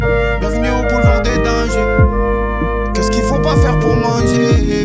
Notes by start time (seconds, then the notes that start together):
0.00 A#3 A#4 D5 F5
0.40 D#4 D#5
0.52 F5
0.62 G5
0.82 A#3 D5 F5
1.04 G#4
1.24 D#3 G4 A#4 D#5
1.66 A3 F4 C5 F5
2.07 A#3 A#4 D5
2.92 A3 C5
3.31 A#3 A#4 D5
3.79 A3
4.16 G3 G4 D#5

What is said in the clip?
Bienvenue au boulevard des dangers. Qu'est-ce qu'il faut pas faire pour manger?